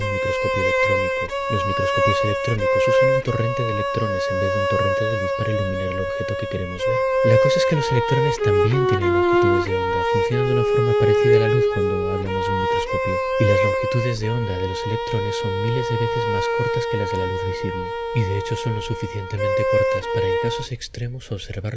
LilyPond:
\new Staff \with { instrumentName = "violin" } { \time 4/4 \tempo 4 = 93 c''2 cis''2 | c''4 cis''2.~ | cis''2~ cis''8 c''4. | ais'4 gis'8 fis'8 f'4 ais'4 |
gis'2. ais'4 | c''2 ais'2~ | ais'1~ | ais'2 c''4 ais'4 | }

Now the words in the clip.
un microscopio electrónico. Los microscopios electrónicos usan un torrente de electrones en vez de un torrente de luz para iluminar el objeto que queremos ver. La cosa es que los electrones también tienen longitudes de onda, funcionan de una forma parecida a la luz cuando hablamos de un microscopio, y las longitudes de onda de los electrones son miles de veces más cortas que las de la luz visible, y de hecho son lo suficientemente cortas para en casos extremos observar